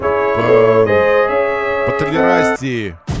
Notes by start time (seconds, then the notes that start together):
0.00 C#4 E4 G#4 C#5
0.43 A3 C#5
0.85 G#3 G#4 C5 D#5
1.27 C#4 C#5 E5
2.13 C4 A4 D#5 F#5